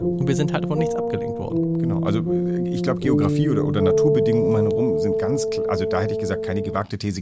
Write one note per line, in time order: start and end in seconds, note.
0.00 0.75 F3
0.75 1.49 A#3
1.49 2.24 E3
2.24 3.00 F3
3.04 3.77 D3
3.77 6.80 A3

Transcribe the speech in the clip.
Und wir sind halt von nichts abgelenkt worden. Genau, also ich glaube, Geografie oder, oder Naturbedingungen um einen herum sind ganz klar, also da hätte ich gesagt, keine gewagte These.